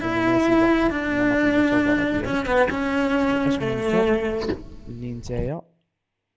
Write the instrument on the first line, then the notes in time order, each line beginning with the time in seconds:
cello
0.00 E4
0.90 D4
2.24 C#4
2.45 B3
2.69 C#4
3.59 A3